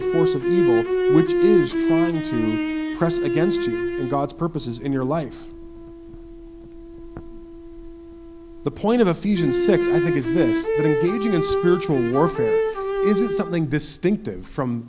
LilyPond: \new Staff \with { instrumentName = "viola" } { \time 4/4 \tempo 4 = 141 fis'4 f'4 fis'4 f'4 | e'4 dis'2 f'4~ | f'2 e'2~ | e'1~ |
e'1~ | e'2 f'2 | e'4 a'4 g'2 | f'8 g'8 a'4 g'2 | }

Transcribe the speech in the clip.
force of evil which is trying to press against you and God's purposes in your life. The point of Ephesians 6, I think, is this that engaging in spiritual warfare isn't something distinctive from